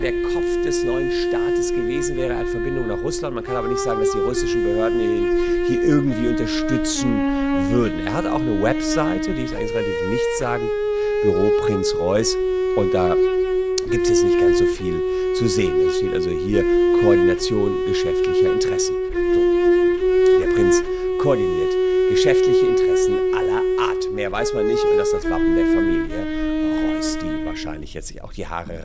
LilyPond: \new Staff \with { instrumentName = "viola" } { \time 4/4 \tempo 4 = 69 f'1 | g'4 f'2 dis'4 | cis'4 dis'2 ais'4 | gis'2 fis'2 |
f'4 fis'2 f'4 | fis'2 f'4 fis'8 f'8 | fis'1 | gis'4 e'4 dis'2 | }